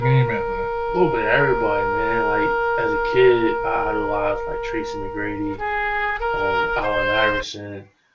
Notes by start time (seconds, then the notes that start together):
0.00 A#4
5.58 G#4
6.20 A#4
6.82 C5